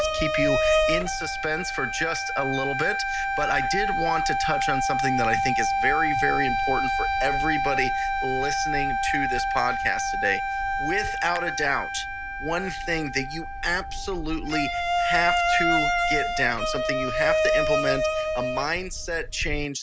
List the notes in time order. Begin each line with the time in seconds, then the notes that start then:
0.00 D#5
1.04 G5
14.50 F5
16.58 D#5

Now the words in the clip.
to keep you in suspense for just a little bit, but I did want to touch on something that I think is very, very important for everybody listening to this podcast today. Without a doubt, one thing that you absolutely have to get down, something you have to implement, a mindset change